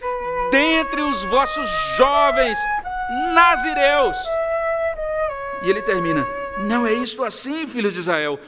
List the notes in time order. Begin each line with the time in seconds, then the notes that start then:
0.01 B4
0.71 C#5
1.39 D#5
2.12 E5
2.45 G#5
2.83 F#5
4.24 E5
4.95 D#5
5.28 C#5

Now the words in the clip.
dentre os vossos jovens nazireus. E ele termina: não é isto assim, filhos de Israel.